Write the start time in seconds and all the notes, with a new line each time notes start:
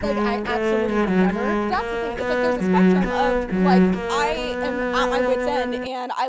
0.01 G#3
0.47 A3
0.89 G#3
1.07 F#3
1.30 G#3
1.74 A#3
2.18 B3
2.59 F#3
3.04 B3
3.51 F#3
3.93 A#3
4.35 B3